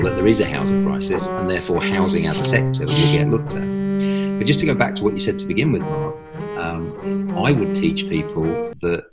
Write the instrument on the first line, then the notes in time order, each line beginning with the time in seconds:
double bass
0.02 C4
0.55 G3
1.18 F#3
1.78 G3
2.36 C3
2.89 D3
3.50 G3
5.81 D#3
6.38 G#3
7.02 G3
7.30 F3
7.56 G3
8.14 G#3
8.45 A#3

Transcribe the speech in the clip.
that there is a housing crisis and therefore housing as a sector will get looked at. But just to go back to what you said to begin with, Mark, um, I would teach people that